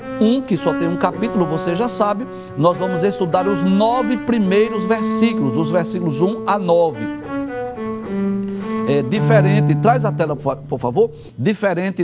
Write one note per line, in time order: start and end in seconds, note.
0.00 0.56 C4
0.56 1.12 C#4
1.15 2.77 F#3
2.77 3.33 B3
3.34 3.89 C#4
3.90 4.45 D4
4.45 6.94 A3
6.94 7.22 D4
7.26 7.47 C#4
7.47 7.75 B3
7.76 8.03 A3
8.06 8.61 G3
8.62 9.16 A3
9.16 10.27 D3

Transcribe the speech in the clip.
1, que só tem um capítulo, você já sabe. Nós vamos estudar os nove primeiros versículos, os versículos 1 a 9 é, diferente, traz a tela, por favor, diferente